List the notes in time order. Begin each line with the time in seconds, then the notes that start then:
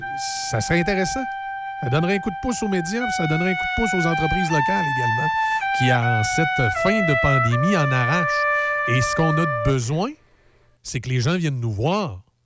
0.00 G5
3.00 F#5
4.11 G5
4.49 A5
5.61 G5
6.01 F#5
6.74 E5
7.51 D5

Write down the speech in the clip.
ça serait intéressant. Ça donnerait un coup de pouce aux médias, puis ça donnerait un coup de pouce aux entreprises locales également, qui, en cette fin de pandémie, en arrachent. Et ce qu'on a de besoin, c'est que les gens viennent nous voir,